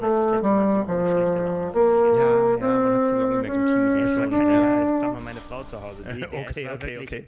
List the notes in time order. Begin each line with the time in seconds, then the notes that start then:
0.00 A3
0.42 G3
0.87 F3
1.73 A#3
2.59 C4
3.45 C#4
4.29 D4